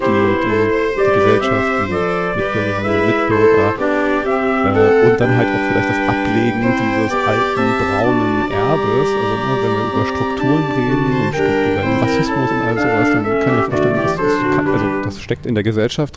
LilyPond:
<<
  \new Staff \with { instrumentName = "trumpet" } { \time 4/4 \tempo 4 = 127 c''2 d''4 e''4 | d''2 e''4 c''4 | d''4 e''4 fis''4 g''4~ | g''1 |
a''2 ais''2~ | ais''2 a''2 | g''2 a''4 f''4 | e''4 d''4 c''4 b'4 | }
  \new Staff \with { instrumentName = "viola" } { \time 4/4 g'4 a'8 c''4 b'8 c''4~ | c''4 b'2 a'4 | g'2 a'4 b'4~ | b'2 c''4 d''4 |
e''4 d''2.~ | d''2.~ d''8 c''8 | ais'4 c''8 ais'8 a'2~ | a'8 g'8 fis'8 g'8 a'8 fis'8 g'4 | }
  \new Staff \with { instrumentName = "clarinet" } { \time 4/4 e'2 g'2 | a'4 g'4 e'2 | d'4 c'2 d'4~ | d'2 e'4 g'4~ |
g'4 fis'4 g'2~ | g'2. fis'4 | d'4 e'2 d'4 | cis'4 a4 d'2 | }
  \new Staff \with { instrumentName = "tuba" } { \time 4/4 c'8 b8 a4 g4 c'4 | f4 g4 gis4 a4 | b4 c'4 a4 g4~ | g2 c'4 b4 |
c'4 d'4 g2~ | g4 c'4 d'4 d4 | g4 c'4 cis'4 d'4 | a4 d8 e8 fis8 d8 g4 | }
>>